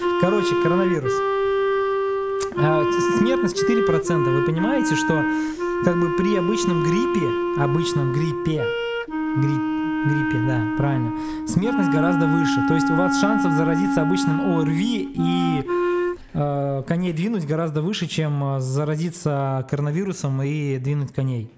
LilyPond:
\new Staff \with { instrumentName = "clarinet" } { \time 4/4 \tempo 4 = 119 f'2 g'2~ | g'4 f'2 g'4 | f'4 dis'2 f'4~ | f'1~ |
f'4 ais'4 dis'2~ | dis'2. cis'4~ | cis'1~ | cis'2 c'4 f'4 | }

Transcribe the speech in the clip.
Короче, коронавирус. С- Смертность 4%. Вы понимаете, что как бы при обычном гриппе, обычном гриппе, грипп, гриппе, да, правильно, смертность гораздо выше. То есть у вас шансов заразиться обычным ОРВИ и э, коней двинуть гораздо выше, чем э, заразиться коронавирусом и двинуть коней.